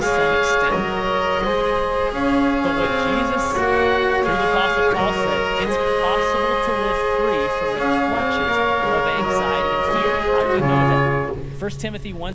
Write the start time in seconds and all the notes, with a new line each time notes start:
0.00 G#3 G#4 C#5 F5
0.70 F#3 A#4 D#5
1.42 G#3 G#4 C5
2.12 C#4 C#5 F5
2.84 C4
3.54 A#3 F#4 F#5
4.22 G#3 G#4 F5
4.94 F#3 A#4 D#5
5.65 G#3 G#4 C5
7.76 C#4 C#5 F5
8.16 C4
8.46 A#3 A#4
8.83 G#3
9.17 F#3 D#5
9.90 G#3 G#4
10.25 C5
10.44 F#4
10.59 C#3 F4 G#4 C#5